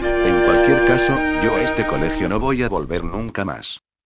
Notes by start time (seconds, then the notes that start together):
0.00 A#3 F4 D5 G5
1.13 D#4 A#4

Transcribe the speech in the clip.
En cualquier caso, yo a este colegio no voy a volver nunca más.